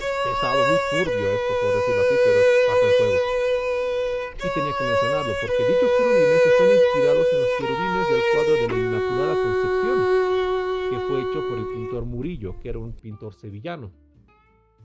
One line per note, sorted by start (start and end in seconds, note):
0.00 1.05 C#5
1.05 4.32 B4
4.39 5.47 C#5
5.47 7.60 B4
7.60 8.69 A#4
8.70 11.98 F#4